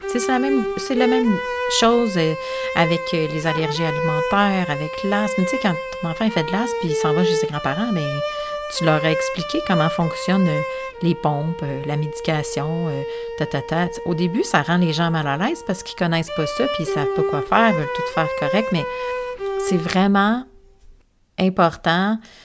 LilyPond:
\new Staff \with { instrumentName = "violin" } { \time 4/4 \tempo 4 = 96 g'4. a'8 b'4 c''4~ | c''4. b'16 a'16 b'4 c''4~ | c''2 ais'4 a'4 | d''2 c''4 d''4 |
c''4. ais'2~ ais'8~ | ais'1~ | ais'2 d''4 g'4 | c''8 b'8 c''4 b'4 g'4 | }